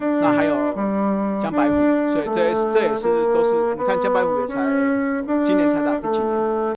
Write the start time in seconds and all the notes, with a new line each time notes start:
0.00 D4
0.75 G3
1.50 D4
2.25 A3
3.02 A#3
3.77 B3
4.48 C#4
5.26 D4
6.01 A3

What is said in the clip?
那还有江白虎，所以这这也是都是你看江白虎也才今年才打第几年？